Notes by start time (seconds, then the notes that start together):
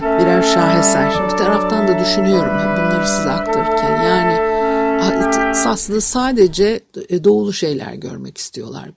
0.00 A3 C#4 A4 E5
0.56 G3
1.13 F#3 D4 D5
1.73 E5
2.29 G3 B4
3.45 A3 A4
4.60 C#4
5.17 G4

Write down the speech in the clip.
birer şaheser. Bir taraftan da düşünüyorum bunları size aktarırken yani aslında sadece e, doğulu şeyler görmek istiyorlar.